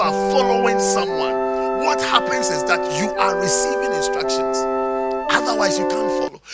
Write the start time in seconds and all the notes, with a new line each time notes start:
0.00 G3 G4 B4 G5
1.05 C4 E5 A5
2.09 F#4 D5
3.13 B3 G4 G5
4.19 C4 E5 A5
5.25 D4 F#4 D5
5.76 C5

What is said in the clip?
are following someone, what happens is that you are receiving instructions. Otherwise, you can't follow.